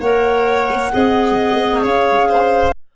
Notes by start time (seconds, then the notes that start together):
0.00 A#3 A#4 C#5 F#5
0.92 C4 G#4 D#5
1.82 C#4 C#5 F5
2.28 C5